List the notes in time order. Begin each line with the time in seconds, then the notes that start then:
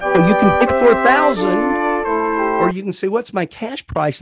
0.00 B3 G4 D5 G5
0.66 C4 C5 E5
1.35 D4 F4 A4 D5
2.03 A3 E4 C5
2.37 G4